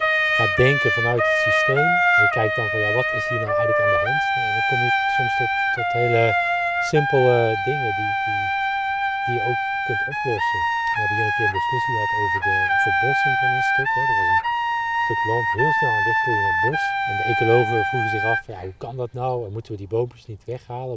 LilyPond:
\new Staff \with { instrumentName = "trumpet" } { \time 4/4 \tempo 4 = 104 dis''4 d''4 dis''4 f''4 | dis''2 d''4 g''4~ | g''2 f''2 | g''1~ |
g''4. gis''8 ais''4 gis''4 | ais''4. gis''8 g''2 | a''4 ais''2 a''4~ | a''4 g''2. | }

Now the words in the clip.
gaat denken vanuit het systeem en je kijkt dan van ja, wat is hier nou eigenlijk aan de hand? En dan kom je soms tot, tot hele simpele dingen die, die, die je ook kunt oplossen. We hebben hier een keer een discussie gehad over de verbossing van een stuk. Hè. Er was een stuk land heel snel aan het dichtgroeien met bos. En de ecologen vroegen zich af, ja, hoe kan dat nou? En moeten we die boompjes niet weghalen?